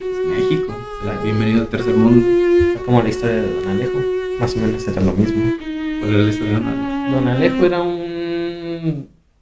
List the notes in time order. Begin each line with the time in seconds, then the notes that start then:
0.00 F#4
0.68 G#4
1.78 F#4
2.08 F4
2.77 F#4
5.23 E4
5.59 D#4
6.61 C#4
7.32 C4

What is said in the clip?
México. bienvenido al tercer mundo. Está como la historia de Don Alejo. Más o menos era lo mismo. ¿Cuál era la historia de Don Alejo? Don Alejo era un...